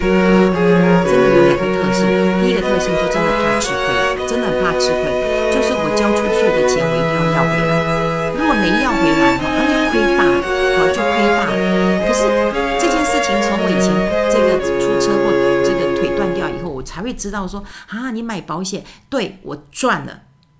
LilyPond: <<
  \new Staff \with { instrumentName = "violin" } { \time 4/4 \tempo 4 = 115 cis''1~ | cis''4 dis''4 e''4 fis''4 | dis''1~ | dis''4 e''2. |
gis''4 a''4 gis''2 | fis''4 f''4 dis''2 | f''2 dis''2 | cis''1 | }
  \new Staff \with { instrumentName = "violin" } { \time 4/4 ais'4 gis'8 ais'8 b'4 ais'4~ | ais'4 b'2 cis''4 | b'1~ | b'1~ |
b'4 cis''4 dis''4 cis''4~ | cis''2. c''4 | cis''2. c''4 | gis'1 | }
  \new Staff \with { instrumentName = "viola" } { \time 4/4 fis'4 gis'4 fis'8 f'8 fis'4~ | fis'2 gis'4 fis'4~ | fis'2. gis'4 | a'8 fis'8 gis'2.~ |
gis'4 e'4 dis'4 f'4 | fis'4 gis'4 ais'4 gis'4~ | gis'4 ais'2 gis'8 fis'8 | f'1 | }
  \new Staff \with { instrumentName = "cello" } { \time 4/4 fis4 f4 cis4 fis4~ | fis4 b8 ais8 gis4 ais4 | b2 a4 gis4 | b4 e2. |
dis'4 cis'4 c'4 cis'4 | ais4 gis4 fis4 gis4 | cis'8 c'8 ais8 gis8 fis4 gis4 | cis1 | }
>>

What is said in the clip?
呃。真的有两个特性，第一个特性就真的怕吃亏，真的很怕吃亏，就是我交出去的钱我一定要要回来，如果没要回来哈，那就亏大了，哈，就亏大了。可是这件事情从我以前这个出车祸，这个腿断掉以后，我才会知道说啊，你买保险，对，我赚了，